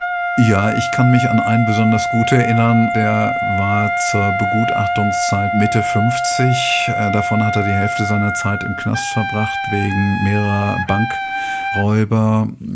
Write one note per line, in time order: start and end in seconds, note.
0.00 8.93 F5
8.93 9.88 G5
9.88 10.85 G#5
10.87 11.84 G5